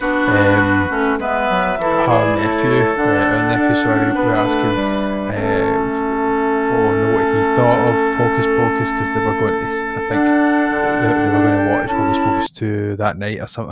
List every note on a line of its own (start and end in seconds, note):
0.00 0.89 B3
0.00 0.89 D4
0.00 1.19 F#4
0.00 1.19 B4
0.89 1.18 A3
0.89 1.19 C#4
1.18 1.48 G#3
1.18 1.79 B3
1.18 1.78 B4
1.18 2.09 E5
1.49 1.77 F#3
1.77 2.36 E3
1.77 2.95 E4
1.77 2.08 A4
2.08 2.38 G#4
2.08 2.38 D5
2.36 2.96 A3
2.36 4.14 A4
2.36 2.96 C#5
2.95 3.56 D3
2.95 5.33 D4
2.95 4.74 F#5
3.57 3.84 D4
3.84 4.14 C#4
4.14 4.44 B3
4.14 5.33 B4
4.44 4.74 A3
4.74 5.33 G3
4.74 10.09 E5
5.33 10.08 A3
5.33 10.09 C#4
5.33 12.46 A4
10.09 11.87 D4
10.09 10.70 D4
10.09 11.57 F#5
10.70 11.29 D3
11.31 11.85 D4
11.57 11.87 G5
11.85 12.44 C#4
11.85 12.46 E4
11.85 12.46 A5